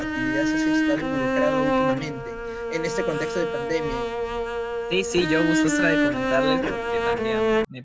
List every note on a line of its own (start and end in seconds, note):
0.00 0.98 D#4
1.00 1.97 C4
1.97 5.17 A#3
5.20 5.67 D#4
5.67 6.12 D4
6.12 6.61 C4
6.69 7.17 A#3
7.17 7.65 A3